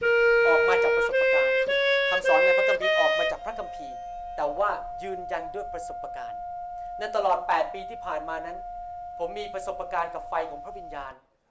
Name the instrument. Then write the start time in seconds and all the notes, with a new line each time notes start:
clarinet
0.01 A#4
1.11 C5
1.67 C#5
2.23 C5
2.80 D#5
3.33 F5